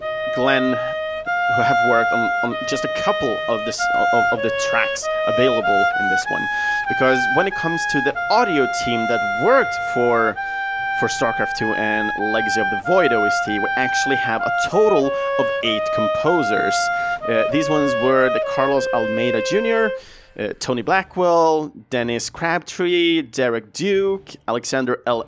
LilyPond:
\new Staff \with { instrumentName = "clarinet" } { \time 4/4 \tempo 4 = 96 dis''2 f''2 | dis''2 f''4 cis''4 | dis''4 f''8 fis''8 gis''4 g''4 | gis''4 f''2.~ |
f''8 g''2 gis''4 g''8~ | g''8 f''4 g''4. f''8 dis''8 | cis''4 dis''4 f''4. dis''8 | cis''4 dis''8 cis''8 c''2 | }